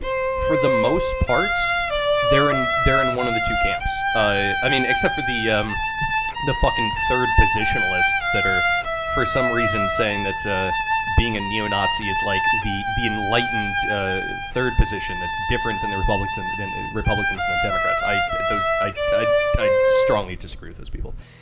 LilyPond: \new Staff \with { instrumentName = "violin" } { \time 4/4 \tempo 4 = 95 c''2 f''4 d''4 | e''4 f''4 g''2~ | g''4 a''4 ais''4 a''4 | g''4 f''4 e''2 |
a''2 ais''4 a''4 | g''2. a''4~ | a''2. g''8 f''8 | e''8 f''8 e''4 d''4 c''4 | }